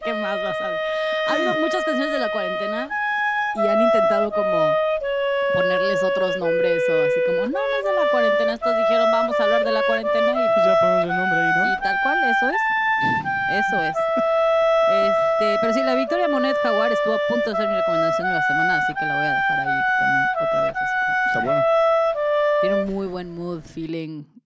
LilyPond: \new Staff \with { instrumentName = "clarinet" } { \time 4/4 \tempo 4 = 84 dis''1 | gis''4 e''4 dis''4 cis''4~ | cis''4 b'4. cis''8 d''4 | e''4 d''8 cis''8 d''8 e''4 fis''8~ |
fis''8 g''4 a''4 g''4 e''8~ | e''2~ e''8 d''4.~ | d''8 e''4 fis''4 g''4 fis''8~ | fis''8 e''8 fis''4 e''4 d''4 | }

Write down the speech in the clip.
qué más vas a hablar? Ha habido muchas canciones de la cuarentena y han intentado como ponerles otros nombres o así como, no, no es de la cuarentena. Estos dijeron, vamos a hablar de la cuarentena y, Pues ya ponemos el nombre ahí, ¿no? y tal cual, eso es. Eso es. Este, pero sí, la Victoria Monet Jaguar estuvo a punto de ser mi recomendación de la semana, así que la voy a dejar ahí también otra vez, así como. Está buena. Tiene un muy buen mood, feeling,